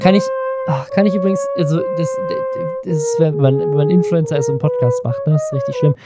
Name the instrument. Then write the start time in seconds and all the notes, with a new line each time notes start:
horn
0.00 C5
0.88 C#5
1.75 C5
2.87 A#4
3.29 G#4
4.20 A#4
4.61 B4
5.06 C#5
5.30 D#5
5.52 C#5
5.72 B4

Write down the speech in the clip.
Kann ich, ach, kann ich übrigens, also das, das ist, wenn man, wenn man Influencer ist und Podcast macht, ne, das ist richtig schlimm.